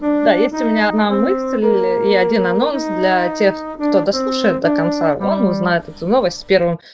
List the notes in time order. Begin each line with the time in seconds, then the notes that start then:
0.00 D4
0.51 D#4
1.09 C4
1.61 A#3
2.71 D#4
3.78 D4
4.12 C4
4.62 D4
5.19 G3